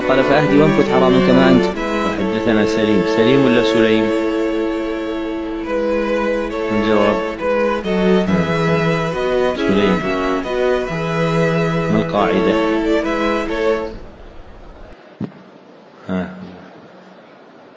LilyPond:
<<
  \new Staff \with { instrumentName = "violin" } { \time 4/4 \tempo 4 = 138 b'4. cis''8 d''2 | e''4 cis''2.~ | cis''1~ | cis''4 b'2 cis''4~ |
cis''4 b'4 dis''4 e''4~ | e''4 dis''4 e''2 | dis''4 e''2. | cis''4. d''8 e''4 cis''4 | }
  \new Staff \with { instrumentName = "violin" } { \time 4/4 fis'4 g'4 a'8 c''8 b'8 a'8 | b'4 a'2.~ | a'1~ | a'4 b'2 a'4~ |
a'4 b'4 a'4 b'4~ | b'2 gis'4 fis'4 | b'1 | a'2 b'4 a'4 | }
  \new Staff \with { instrumentName = "viola" } { \time 4/4 d'4. e'8 fis'4 f'4 | e'1~ | e'1~ | e'1~ |
e'2 fis'4 gis'4~ | gis'4 fis'4 e'8 dis'8 cis'4 | fis'4 gis'2. | e'1 | }
  \new Staff \with { instrumentName = "cello" } { \time 4/4 b8 a8 g4 fis2 | gis4 a2.~ | a1~ | a4 gis2 a4~ |
a4 gis4 fis4 e4~ | e4 b4 cis'8 b8 ais4 | b4 e2. | a2 gis4 a4 | }
>>